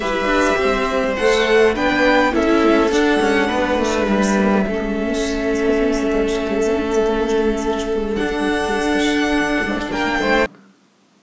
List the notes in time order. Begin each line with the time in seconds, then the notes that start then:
0.00 E4 G4 B4 E5
0.25 D4
0.57 C4 C5
1.16 A3 A4 F#5
1.74 B3 D4 B4 G5
2.31 C#4 E4 A4 E5
2.91 D4 F#5
3.20 C#4
3.47 B3 B4
3.78 A3
4.07 G3 E5
4.67 A3 C#4 A4
8.15 D4 F#5
9.91 A#3 A#4 G5
10.19 A3 C5